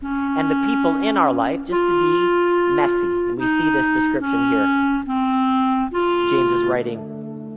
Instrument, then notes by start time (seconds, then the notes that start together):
clarinet
0.02 C#4
1.68 F4
3.36 D#4
4.19 C#4
5.06 C4
5.91 F4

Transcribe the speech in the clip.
and the people in our life just to be messy. And we see this description here. James is writing